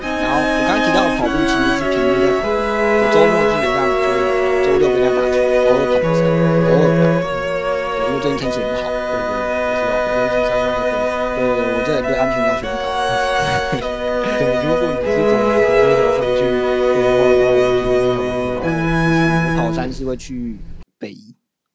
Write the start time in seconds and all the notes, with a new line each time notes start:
0.00 C4 D#4 D#5 G#5
1.20 C#4 E4 F#5
1.26 C#5
1.79 F#4 E5
2.42 G#3 G#4 B4
3.60 A#3 F#4 C#5
4.80 B3 B4 D#5
6.01 E3 G#4 C#5
7.20 A#3 F#4 C#5
8.42 B3 B4 D#5
12.03 E5
12.62 A#3 C#5 F#5
13.80 B3 B4 D#5
15.01 G#3 G#4 E5
15.63 A#3
16.21 B3 F#4 D#5
17.41 B2
18.62 E3 E4 G#5